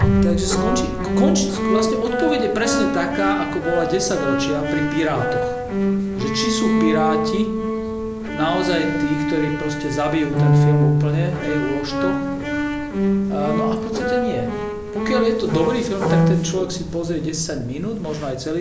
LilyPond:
\new Staff \with { instrumentName = "double bass" } { \time 4/4 \tempo 4 = 116 g4 fis4 g4 a4 | b4 cis'4 d'4 b4 | cis'4 d'4 b4 g4 | a1 |
d'1 | d2 d'4 cis'4 | d'4 g4 a4 b4 | gis4 a4 dis4 e4 | }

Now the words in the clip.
Takže skončí, končí, vlastne odpoveď je presne taká, ako bola 10 ročia pri pirátoch. Že či sú piráti naozaj tí, ktorí proste zabijú ten film úplne, hej, ulož to. No a v podstate nie. Pokiaľ je to dobrý film, tak ten človek si pozrie 10 minút, možno aj celý